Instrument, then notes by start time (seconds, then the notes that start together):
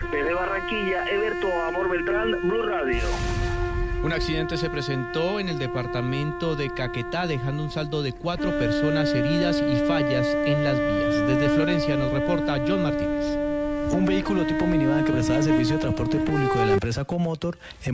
cello
0.01 F4
8.38 D4
14.24 D#4
16.29 G4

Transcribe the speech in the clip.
Desde Barranquilla, Eberto Amor Beltrán, Blue Radio. Un accidente se presentó en el departamento de Caquetá, dejando un saldo de cuatro personas heridas y fallas en las vías. Desde Florencia nos reporta John Martínez. Un vehículo tipo minivan que prestaba servicio de transporte público de la empresa Comotor, en